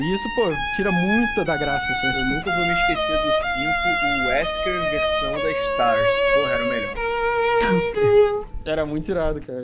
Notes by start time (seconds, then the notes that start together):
0.00 A#5
0.50 G#5
1.45 F#5
2.46 F5
2.95 D#5
3.42 F5
4.42 D#5
5.35 C#5
6.96 A#4
7.94 G#4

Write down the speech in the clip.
E isso, pô, tira muita da graça, sabe? eu nunca vou me esquecer do 5, o Wesker versão da Stars. Porra, era o melhor. Era muito irado, cara.